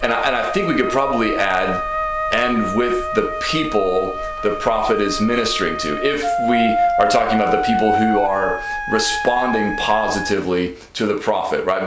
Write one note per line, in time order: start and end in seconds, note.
0.00 6.17 D#5
6.21 7.24 F5
7.24 8.27 F#5
8.27 10.34 G#5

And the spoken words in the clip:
And I, and I think we could probably add, and with the people the prophet is ministering to. If we are talking about the people who are responding positively to the prophet, right?